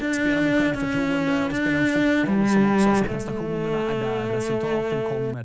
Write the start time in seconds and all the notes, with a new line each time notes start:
0.00 D4
0.74 C#4
1.50 D4
2.26 G3
3.07 A3